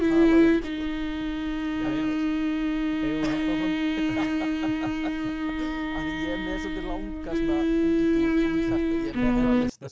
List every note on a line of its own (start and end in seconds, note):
0.00 0.61 E4
0.63 7.30 D#4
7.31 9.13 E4
9.14 9.69 B3